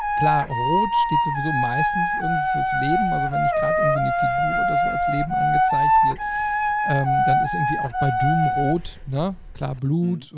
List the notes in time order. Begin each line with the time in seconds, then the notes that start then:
0.00 G#5
0.49 A#5
1.34 G#5
2.20 F#5
3.30 F5
3.52 D#5
3.95 F5
5.27 F#5
5.69 A5
6.18 G#5
7.04 F#5
7.44 G#5
7.92 F#5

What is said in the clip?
klar, Rot steht sowieso meistens irgendwie fürs Leben. Also wenn nicht gerade irgendwie eine Figur oder so als Leben angezeigt wird, ähm, dann ist irgendwie auch bei Doom rot, ne? Klar, Blut mhm.